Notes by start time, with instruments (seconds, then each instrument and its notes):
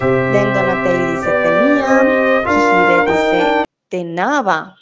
0.00 tuba C3, trombone G4, horn C5, trumpet E5
0.62 tuba C4
1.21 tuba B3, trumpet D5, horn D5
1.81 tuba C4, horn C5, trumpet D#5
2.43 tuba D4, trombone F4, horn A#4, trumpet F5
3.06 trombone D#4, tuba D#4, trumpet G5
3.37 trombone D4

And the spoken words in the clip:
Den Donatelli dice, tenía. Jijibe dice, tenaba.